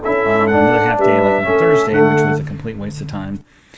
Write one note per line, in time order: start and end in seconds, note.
0.00 0.53 C#4
0.00 0.51 E4
0.00 0.95 A4
0.00 0.47 E5
0.47 1.42 D4
0.47 0.94 F#5
0.53 0.97 D4
0.97 1.45 G3
0.97 1.46 B4
0.97 1.92 E5
1.42 1.90 A3
1.42 1.90 C#4
1.42 2.41 A4
1.90 2.38 D3
1.90 2.40 A3
1.90 2.40 F#5